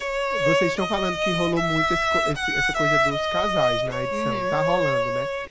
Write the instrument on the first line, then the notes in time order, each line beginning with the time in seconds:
violin
0.00 C#5
0.77 D#5
1.56 E5
2.35 F#5
2.74 E5
3.10 D#5
3.91 C#5